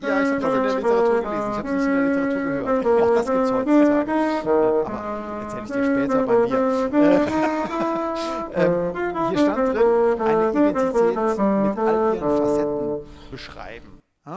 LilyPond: \new Staff \with { instrumentName = "bassoon" } { \time 4/4 \tempo 4 = 148 cis'4 c'4 ais4 gis4 | cis'2~ cis'8 c'8 ais4 | c'4 d'4 dis'4 dis4 | gis2 cis'4 c'8 ais8 |
c'4 d'4 dis'4 e'4~ | e'4 f4 f'8 e'8 d'8 c'8 | ais4 a4 d'8 c'8 ais8 a8 | g4 a4 d2 | }